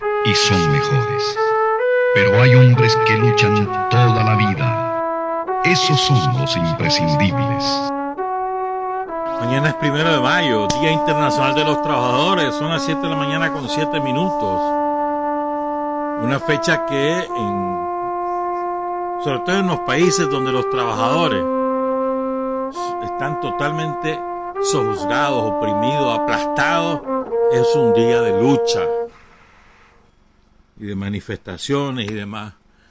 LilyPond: \new Staff \with { instrumentName = "trombone" } { \time 4/4 \tempo 4 = 66 gis'4. a'8 b'4 a'8 gis'8 | fis'4 e'4 fis'4 e'8 d'8 | cis'4 fis'4 e'4 d'4~ | d'2 cis'4 d'4~ |
d'2 e'4 f'4~ | f'2 g'4 c'4~ | c'4 f'2 g'8 d'8~ | d'4.~ d'16 c'16 ais2 | }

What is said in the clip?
y son mejores. Pero hay hombres que luchan toda la vida. Esos son los imprescindibles. Mañana es primero de mayo, Día Internacional de los Trabajadores. Son las siete de la mañana con siete minutos. Una fecha que en sobre todo en los países donde los trabajadores están totalmente sojuzgados, oprimidos, aplastados, es un día de lucha y de manifestaciones y demás.